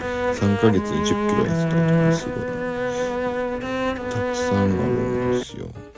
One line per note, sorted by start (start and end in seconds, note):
0.00 0.36 B3
0.37 0.74 A#3
0.74 1.46 G#3
1.46 2.19 E3
2.20 3.61 B3
3.61 3.96 C4
3.96 4.69 B3
4.69 5.42 B2